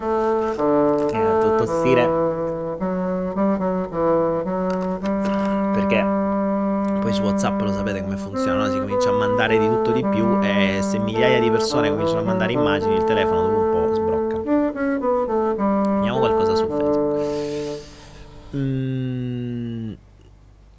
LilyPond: \new Staff \with { instrumentName = "bassoon" } { \time 4/4 \tempo 4 = 108 a4 d4 a4 e4~ | e4 fis4 g8 fis8 e4 | fis4 g2.~ | g2. c'4 |
b4 a4 g2 | a4 d8 e8 fis8 d8 a4~ | a2 d'8 cis'8 b8 a8 | g4 a4 d2 | }